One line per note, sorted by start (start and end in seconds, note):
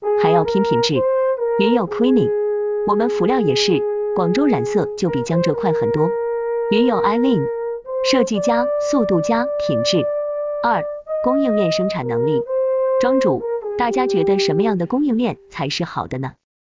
0.02 0.44 G#4
0.44 0.90 A#4
0.93 1.37 C5
1.37 1.83 A#4
1.86 5.05 G#4
5.05 5.28 A#4
5.30 5.53 C5
5.53 7.84 A#4
7.84 8.31 C5
8.34 11.06 D5
11.06 11.99 D#5
12.01 12.46 A#4
12.46 13.38 C5
13.40 13.62 A#4
13.62 13.85 G#4
13.86 14.79 G4